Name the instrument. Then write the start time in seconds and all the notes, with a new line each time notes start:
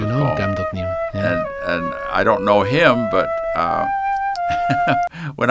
flute
0.00 D#5
0.75 E5
1.12 D#5
1.43 C#5
2.21 B4
2.88 E5
3.64 G5
4.35 F5